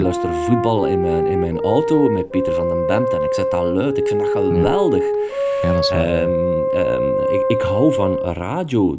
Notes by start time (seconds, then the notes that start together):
0.02 F4
0.74 G4
1.51 A#4
2.30 C5
3.81 G#4
5.29 C#5
6.06 C5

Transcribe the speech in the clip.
luister voetbal in mijn, in mijn auto met Peter van den Bemt en ik zet dat luid. Ik vind dat geweldig. Ja, dat is waar. Ehm, ehm, ik, ik hou van radio.